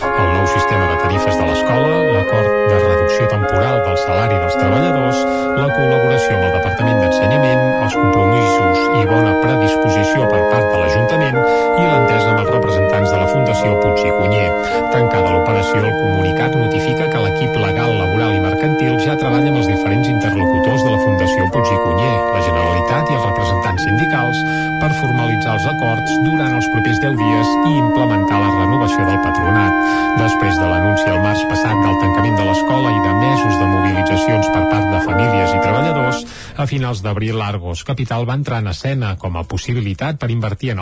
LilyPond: <<
  \new Staff \with { instrumentName = "trumpet" } { \time 4/4 \tempo 4 = 53 cis''4 dis''2 f''4~ | f''4 g''4 gis''4 f''4 | g''4 gis''4 f''4 dis''8 f''8~ | f''2 g''2~ |
g''2 a''4 ais''4~ | ais''4 g''2. | ais''4. gis''8 g''4. gis''8 | ais''4. gis''8 g''4 f''4 | }
  \new Staff \with { instrumentName = "horn" } { \time 4/4 gis'4. ais'8 c''4 cis''4~ | cis''2 c''4 ais'4~ | ais'4 c''4 ais'2 | c''4 ais'2.~ |
ais'2 c''4 d''4~ | d''4 ais'2.~ | ais'1~ | ais'1 | }
  \new Staff \with { instrumentName = "trombone" } { \time 4/4 f'4 dis'4 gis'2~ | gis'4 ais'4 dis'4 f'4 | dis'2 d'4 dis'4~ | dis'4 d'4 dis'2~ |
dis'2. f'4~ | f'4 dis'2. | f'8 dis'8 f'2 dis'4 | f'8 dis'8 f'4 dis'4 d'4 | }
  \new Staff \with { instrumentName = "tuba" } { \time 4/4 cis'4 c'4 gis4 cis'4 | c'4 ais4 c'4 d'4 | dis'4 gis4 ais8 gis8 g4 | gis4 ais4 dis2 |
dis'4 d'4 c'4 ais4~ | ais4 dis2 dis'4 | d'2 dis'2 | d'2 dis'4 ais4 | }
>>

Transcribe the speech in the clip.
El nou sistema de tarifes de l'escola, l'acord de reducció temporal del salari dels treballadors, la col·laboració amb el Departament d'Ensenyament, els compromisos i bona predisposició per part de l'Ajuntament i l'entesa amb els representants de la Fundació Puig i Cunyer. Tancada l'operació, el comunicat notifica que l'equip legal, laboral i mercantil ja treballa amb els diferents interlocutors de la Fundació Puig i Cunyer, la Generalitat i els representants sindicals per formalitzar els acords durant els propers 10 dies i implementar la renovació del patronat. Després de l'anunci al març passat del tancament de l'escola i de mesos de mobilitzacions per part de famílies i treballadors, a finals d'abril Argos Capital va entrar en escena com a possibilitat per invertir en